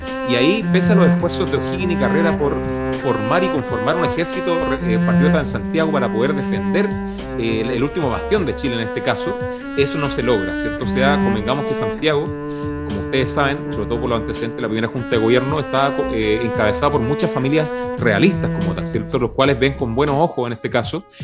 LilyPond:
\new Staff \with { instrumentName = "cello" } { \time 4/4 \tempo 4 = 100 c'4 f4 c4 g4 | c4 c'4 b4 c'4 | f4 g2. | c4 ais4 b2 |
cis'4 d'4 g4 a4 | d1~ | d4 cis'4 c'4 b4 | a4 b4 e2 | }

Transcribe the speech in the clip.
y ahí, pese a los esfuerzos de O'Higgins y Carrera por formar y conformar un ejército eh, patriota en Santiago para poder defender eh, el, último bastión de Chile en este caso, eso no se logra, ¿cierto? O sea, convengamos que Santiago, como ustedes saben, sobre todo por los antecedentes, la primera Junta de Gobierno estaba eh, encabezada por muchas familias realistas como tal, ¿cierto? Los cuales ven con buenos ojos, en este caso,